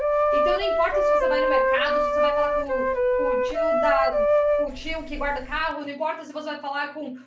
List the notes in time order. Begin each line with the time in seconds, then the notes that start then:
0.00 D5
0.60 E5
0.91 D5
1.20 C5
1.77 D5
2.68 C5
2.94 B4
3.53 E5
4.11 D5